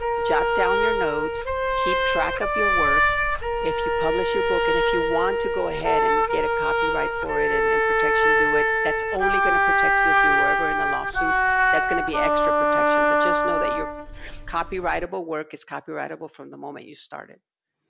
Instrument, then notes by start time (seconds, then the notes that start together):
oboe
0.00 A#4
1.45 C5
2.40 D5
3.41 A#4
5.83 A4
6.28 A#4
7.28 A4
9.18 G4
11.13 F#4
12.12 D4